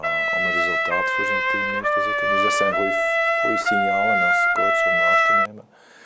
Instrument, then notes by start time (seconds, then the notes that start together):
trumpet
0.02 E5
0.90 C5
1.83 D5
2.72 E5
3.65 F5
4.55 E5